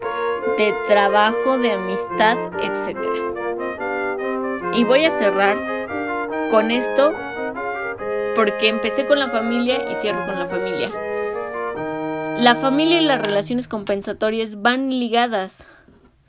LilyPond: <<
  \new Staff \with { instrumentName = "trumpet" } { \time 4/4 \tempo 4 = 143 cis''4 f''4. dis''8 d''4~ | d''4 c''4 ais'4 c''4 | d''8 dis''8 f''4 dis''8 d''8 c''4 | d''4 dis''4 f''4 g''4 |
gis''4 fis''4 f''4 dis''4~ | dis''2 f''4 fis''4 | gis''4 fis''4 dis''4 d''4 | g''1 | }
  \new Staff \with { instrumentName = "horn" } { \time 4/4 ais'4 c''8 ais'8 c''4 ais'4~ | ais'4 a'4 g'4 f'4~ | f'4 g'2 gis'4 | g'4. c''8 ais'2 |
c''4 ais'4 gis'8 ais'8 c''4~ | c''2 cis''8 c''8 cis''4~ | cis''2 b'4 ais'4~ | ais'1 | }
  \new Staff \with { instrumentName = "trombone" } { \time 4/4 f'1~ | f'4. dis'8 d'4 c'4 | ais8 c'8 d'4 c'4 f'8 dis'8 | d'4 c'8 gis'8 g'8 f'8 dis'8 d'8 |
dis'4 cis'8 dis'8 f'8 g'8 gis'4~ | gis'2. cis'8 dis'8 | f'8 cis'8 ais'4 gis'4. f'8 | dis'1 | }
  \new Staff \with { instrumentName = "tuba" } { \time 4/4 ais4 a2 ais4~ | ais4 f4 g4 a4 | ais4 b4 c'4 f4 | b4 c'4 d'4 dis'4 |
gis4 ais8 c'8 cis'4 gis4~ | gis2 cis'4 ais4 | f4 fis4 gis4 ais4 | dis1 | }
>>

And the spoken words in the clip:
de trabajo, de amistad, etc. Y voy a cerrar con esto porque empecé con la familia y cierro con la familia. La familia y las relaciones compensatorias van ligadas